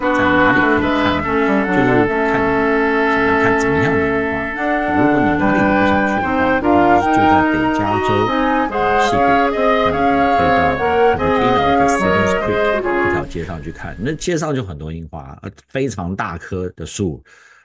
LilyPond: <<
  \new Staff \with { instrumentName = "flute" } { \time 4/4 \tempo 4 = 145 b'2 e''2 | fis''4 e''2.~ | e''2. fis''4~ | fis''4 g''2. |
f''4 g''4 ais''2 | gis''4 fis''4 f''4 dis''4 | f''2 fis''4 gis''8 fis''8 | f''4 dis''2 cis''4 | }
  \new Staff \with { instrumentName = "oboe" } { \time 4/4 fis'2 b'4 a'4~ | a'1~ | a'1~ | a'4 b'2 c''4 |
ais'2. dis''4~ | dis''4 c''4 cis''4 dis''4 | cis''2. dis''4~ | dis''8 cis''4. c''4 gis'4 | }
  \new Staff \with { instrumentName = "clarinet" } { \time 4/4 d'2. cis'4 | d'4 cis'2.~ | cis'2. d'4~ | d'2. dis'4 |
f'4 dis'2 fis'4 | dis'4 gis'2.~ | gis'2 ais'4 gis'4~ | gis'4 ais'4 gis'8. fis'16 f'4 | }
  \new Staff \with { instrumentName = "bassoon" } { \time 4/4 b4. a8 gis4 a8 g8 | fis8 d8 a2.~ | a2. d'4 | d4 g2 c'4 |
d'4 dis'2. | c'4 gis4 cis'4 c'4 | cis'4 c'4 ais4 c'4 | cis'4 fis4 gis4 cis4 | }
>>